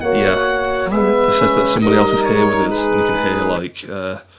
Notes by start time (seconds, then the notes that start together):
0.00 A#3 F#4 C#5 F#5
0.90 G#3 B3 B4 E5
1.35 C#4
1.79 G3 D#4 A#4 D#5
2.24 C#5
2.67 G#3 G#4 B4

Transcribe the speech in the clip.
Yeah, All right. he says that somebody else is here with us, and he can hear like uh,